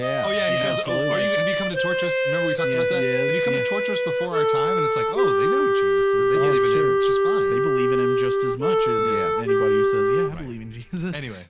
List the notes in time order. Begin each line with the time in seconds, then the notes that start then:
0.00 D#5
0.86 D5
1.73 C5
2.57 B4
4.31 A4
5.15 G4
8.59 A4
9.45 G4